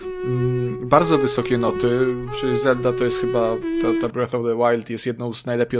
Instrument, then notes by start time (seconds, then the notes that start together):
viola
0.00 F#4
0.92 G#4
1.37 F#4
2.27 G#4
2.73 F#4
3.61 E4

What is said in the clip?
mm, bardzo wysokie noty. Przy Zelda to jest chyba, ta, ta Breath of the Wild jest jedną z najlepiej